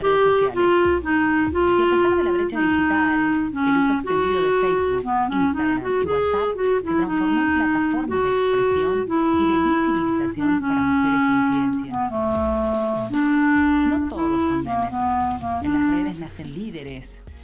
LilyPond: \new Staff \with { instrumentName = "clarinet" } { \time 4/4 \tempo 4 = 119 g'4 f'4 dis'4 f'4~ | f'4 dis'2 cis'4 | fis'2 b8 cis'8 dis'8 fis'8 | gis'4 fis'8 e'8 dis'2 |
fis'2 e'2~ | e'8 d'8 cis'2~ cis'8 b8 | a2 d'2 | e'4 ais8 b4 ais8 d'4 | }